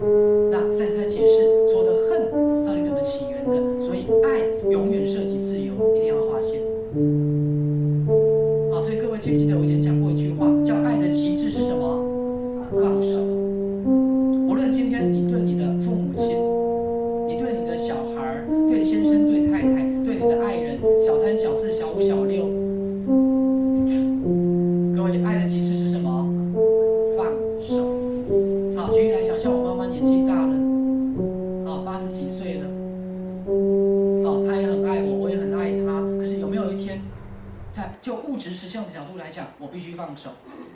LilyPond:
\new Staff \with { instrumentName = "tuba" } { \time 4/4 \tempo 4 = 52 gis4 a4 d'8 cis'8 b8 a8 | g4 a4 d4 a4 | d4 d'4 b4 g4 | c'4 f4 ais2 |
dis'8 d'8 c'8 ais8 a4 g4 | c'4 f2 a4 | b8 g8 a8 b8 c'4 fis4~ | fis4 g2. | }